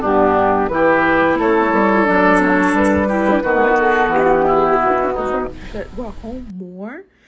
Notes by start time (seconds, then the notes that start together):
0.00 G2 B3 D4 G4
0.68 E3 E4 G4 B4
1.38 A3 A4 C#5
1.72 G3
2.05 F#3 D4 D5
2.41 C#5
2.72 G3 B4
3.08 E4 G4
3.43 D#3 B3 F#4
3.78 A4
4.07 E3 G4
4.45 E4
4.78 B2 F#4
5.13 D#4